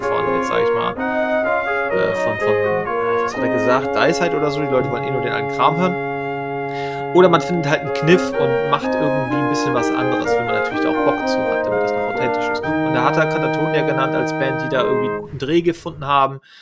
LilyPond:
<<
  \new Staff \with { instrumentName = "trumpet" } { \time 4/4 \tempo 4 = 126 cis''2 fis''4 f''4 | dis''2 cis''4 dis''4 | f''1~ | f''1~ |
f''4. g''4 gis''4.~ | gis''8 g''4 f''4 g''4.~ | g''8 f''2 g''4.~ | g''2. c''4 | }
  \new Staff \with { instrumentName = "horn" } { \time 4/4 gis'4 ais'4 dis''4. cis''8~ | cis''4 c''4 ais'4 gis'4~ | gis'1~ | gis'1~ |
gis'8 cis''2 c''4 ais'8~ | ais'4 c''8 d''8 c''8 ais'4 c''8~ | c''4. ais'2~ ais'8~ | ais'2. gis'4 | }
  \new Staff \with { instrumentName = "trombone" } { \time 4/4 f'2 dis'4 f'8 gis'8 | ais'8 dis'8 gis'8 fis'8 f'4 dis'4 | cis'1~ | cis'1~ |
cis'8 gis'4 ais'4 dis'4 f'8~ | f'8 g'8 gis'8 ais'8 gis'8 g'8 f'8 dis'8~ | dis'4. d'4 dis'4.~ | dis'1 | }
  \new Staff \with { instrumentName = "tuba" } { \time 4/4 cis'8 c'8 ais4 c'4 cis'4 | fis4 gis4 ais4 c'4 | cis'2 cis2~ | cis2.~ cis8 cis'8~ |
cis'4 c'8 ais4 c'4 d'8~ | d'8 dis'4 ais4 dis'8 d'8 c'8 | ais8 gis4 ais4 dis4.~ | dis2. gis4 | }
>>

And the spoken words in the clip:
von, jetzt sage ich mal, äh, von, von äh, was hat er gesagt, Dicehide oder so, die Leute wollen eh nur den alten Kram hören. Oder man findet halt einen Kniff und macht irgendwie ein bisschen was anderes, wenn man natürlich da auch Bock zu hat, damit das noch authentisch ist. Und da hat er Katatonia genannt als Band, die da irgendwie einen guten Dreh gefunden haben